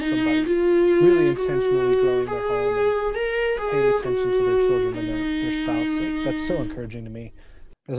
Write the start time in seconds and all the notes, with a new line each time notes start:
0.00 D#4
0.46 F4
1.36 F#4
2.27 G#4
3.14 A#4
3.58 G#4
4.03 F#4
4.94 D#4